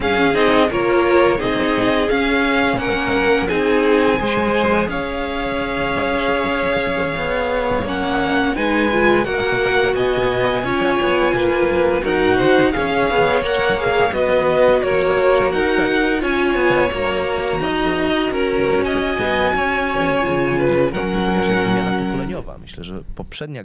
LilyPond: <<
  \new Staff \with { instrumentName = "violin" } { \time 4/4 \tempo 4 = 86 f''8 dis''8 cis''4 dis''4 f''4 | fis''4 gis''2 f''4~ | f''2.~ f''16 fis''8.~ | fis''16 gis''4 fis''4 gis''4.~ gis''16~ |
gis''4~ gis''16 fis''4 f''4 fis''8 f''16~ | f''16 dis''4 cis''4 fis''4 gis''8.~ | gis''16 ais''2~ ais''8. gis''4~ | gis''2 fis''2 | }
  \new Staff \with { instrumentName = "violin" } { \time 4/4 gis'4 ais'4 gis'2 | ais'4 gis'4 c''4 cis''4~ | cis''1~ | cis''16 b'4 ais'4 dis''4 cis''8.~ |
cis''16 b'4 ais'8 c''8 cis''4.~ cis''16~ | cis''16 b'4 ais'2 cis''8.~ | cis''4~ cis''16 dis''4 ais'8. dis''4 | cis''4. b'8 ais'2 | }
  \new Staff \with { instrumentName = "viola" } { \time 4/4 cis'8 dis'8 f'4 dis'4 cis'4~ | cis'4 dis'4 gis'2~ | gis'2.~ gis'16 cis'8.~ | cis'16 dis'8 f'8 fis'2 f'8.~ |
f'4~ f'16 fis'4 gis'4 ais'8 gis'16~ | gis'16 fis'2. f'8.~ | f'16 fis'2.~ fis'8.~ | fis'4 f'4 cis'2 | }
  \new Staff \with { instrumentName = "cello" } { \time 4/4 cis'8 c'8 ais4 c'4 cis'4 | ais4 c'4 gis4 cis'4~ | cis'2~ cis'16 b4 ais8.~ | ais16 gis4 ais4 b4 cis'8 b16~ |
b16 ais4 dis'4 cis'8 b8 ais8.~ | ais16 b4 ais4 dis'4 cis'8 b16~ | b16 ais4 dis'4 cis'4~ cis'16 b8 | cis'4 cis4 fis2 | }
>>